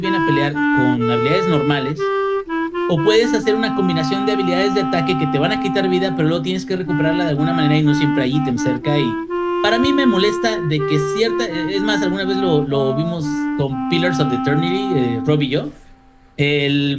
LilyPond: \new Staff \with { instrumentName = "clarinet" } { \time 4/4 \tempo 4 = 123 e'4 d'4 a'2 | g'4 e'8 f'8 e'8 d'8 c'4~ | c'1~ | c'2 d'4 c'4 |
d'4 c'8 d'8 e'4 f'4~ | f'2 g'4 f'8 dis'8 | d'4 c'4 a4 d'4 | c'1 | }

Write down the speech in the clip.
bien a pelear con habilidades normales, o puedes hacer una combinación de habilidades de ataque que te van a quitar vida, pero luego tienes que recuperarla de alguna manera y no siempre hay ítem cerca. Y para mí me molesta de que cierta. Es más, alguna vez lo, lo vimos con Pillars of Eternity, eh, Rob y yo. El